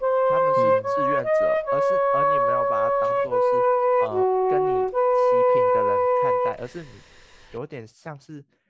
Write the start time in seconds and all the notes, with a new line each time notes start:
0.00 C5
0.81 C#5
1.23 D#5
1.64 C#5
3.27 B4
4.08 F#4
4.91 B4